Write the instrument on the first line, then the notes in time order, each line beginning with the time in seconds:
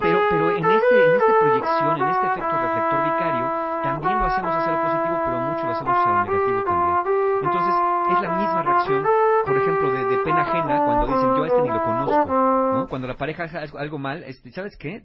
trombone
0.01 G#4
0.62 A4
0.81 B4
1.19 A4
1.62 E4
1.99 F#4
2.39 E4
4.03 F#4
4.43 E4
5.86 F4
6.27 G4
6.66 F4
7.05 G4
7.44 F4
8.25 E4
8.65 F4
8.86 G4
9.04 A4
9.46 G4
10.28 F4
10.47 E4
10.66 D4
11.09 C4
11.46 B3
11.66 E4
12.09 D4
12.27 C4